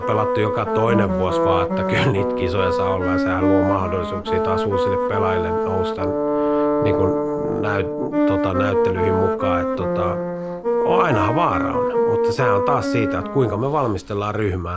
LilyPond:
\new Staff \with { instrumentName = "bassoon" } { \time 4/4 \tempo 4 = 141 b4. a8 g8 fis8 e4 | fis4 b,4 b4 cis'4 | d'4 gis4 a4 b4 | a2 d2~ |
d2. d'4 | c'8 ais8 a4 c'4 f4~ | f4 ais4 dis'4 cis'8 b8 | ais4 b4 cis'4 gis4 | }